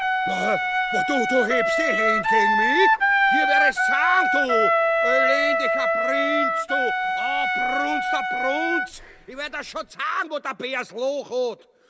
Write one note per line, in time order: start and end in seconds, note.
0.00 1.48 F#5
1.49 2.23 E5
2.24 2.98 A5
2.99 3.73 G5
3.75 4.47 F#5
4.47 6.68 E5
6.68 8.91 F#5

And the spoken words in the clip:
bah, bah, du, du hebst die Hände gegen mich? Dir wäre es sagen, du elendiger Prinz, du abbrunster Brunz. Ich werde dir schon sagen, wo der Bär das Loch hat.